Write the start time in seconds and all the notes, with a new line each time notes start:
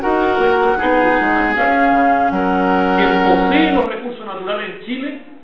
0.00 D#4 F#4 A#4 F#5
0.37 A#3
0.77 B3 D#4 G#4
1.20 G#3
1.55 C#4 F5
1.91 C#3
2.30 F#3 A#4 F#5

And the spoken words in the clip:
de nuestros recursos naturales. Quien posee los recursos naturales en Chile,